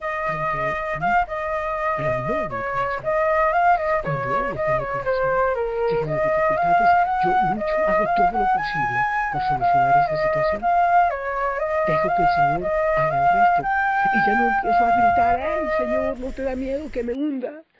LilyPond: \new Staff \with { instrumentName = "flute" } { \time 4/4 \tempo 4 = 119 dis''2 f''8 dis''4.~ | dis''4 cis''4 dis''4 f''8 dis''8 | cis''4 dis''8 cis''8 c''4 ais'4 | dis''4 f''4 fis''4 dis''4 |
f''8 fis''8 gis''4. fis''8 f''4 | dis''4 f''4 cis''4 dis''4 | f''4 dis''4 f''4 g''4~ | g''4 f''4. dis''4. | }